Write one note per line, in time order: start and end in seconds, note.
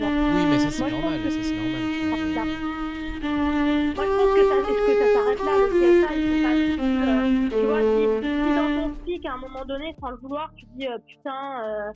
0.00 0.71 D4
0.71 3.21 D#4
3.22 3.93 D4
3.96 4.63 G4
4.63 5.35 G#4
5.38 5.71 G4
5.71 6.06 F4
6.08 6.78 D#4
6.78 7.49 C4
7.51 8.22 A3
8.22 8.93 D4